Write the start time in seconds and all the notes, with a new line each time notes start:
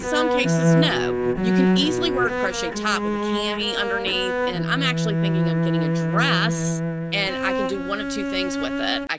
0.02 B3
0.43 E3
0.90 B2
1.35 F#3
1.84 B2
2.29 B3
2.49 A#3
2.73 G#3
3.60 A#3
4.11 B3
4.53 E3
7.27 C4
7.72 C#4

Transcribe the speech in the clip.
some cases, no. You can easily wear a crochet top with a cami underneath. And I'm actually thinking of getting a dress and I can do one of two things with it. I